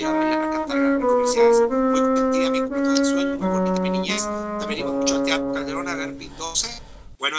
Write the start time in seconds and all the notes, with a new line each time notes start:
0.00 D#4
0.67 C#4
0.99 B3
1.34 A#3
1.68 C4
2.69 C#4
3.40 F#3
4.07 G#3
4.77 C#3